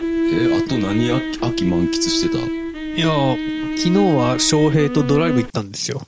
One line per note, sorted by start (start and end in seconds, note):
0.00 0.67 E4
0.67 1.35 D#4
1.40 2.73 E4
2.73 4.77 D#4
4.77 5.45 B3